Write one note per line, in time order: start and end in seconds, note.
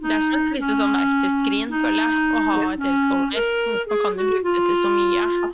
0.00 0.55 D#4
0.58 1.68 C#4
1.68 2.76 D#4
2.76 3.31 C#4
3.32 3.86 A#4
3.86 4.14 G#4
4.15 4.42 F#4
4.42 5.52 F4